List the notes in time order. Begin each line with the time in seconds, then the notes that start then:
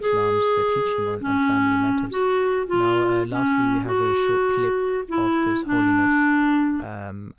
0.00 G#4
1.20 C#4
2.10 F#4
2.67 F4
3.30 C#4
3.85 F#4
5.08 E4
5.64 D4